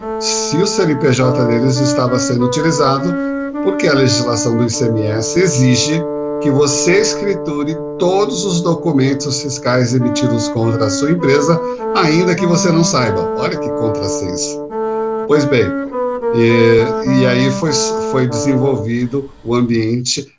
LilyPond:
\new Staff \with { instrumentName = "bassoon" } { \time 4/4 \tempo 4 = 102 a2 d4 d'8 cis'8 | b4 cis'4 d'2 | d1~ | d1~ |
d4 d'4 cis'4 b4 | a4 g4 a4 d4~ | d4 a4 d'8 cis'8 b8 ais8 | b8 a8 g4 a4 d4 | }